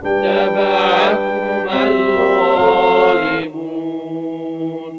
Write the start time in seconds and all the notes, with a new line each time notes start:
0.00 G3 D4 B4 G5
1.69 C4 G4 E5
2.15 A#3
2.56 A3 A4 F5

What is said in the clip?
اتبعكما الغالبون